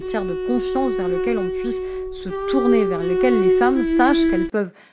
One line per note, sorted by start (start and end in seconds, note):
0.00 2.25 F#4
2.28 3.00 G4
3.00 3.74 F#4
3.74 4.49 E4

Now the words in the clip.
tiers de confiance vers lequel on puisse se tourner, vers lequel les femmes sachent qu'elles peuvent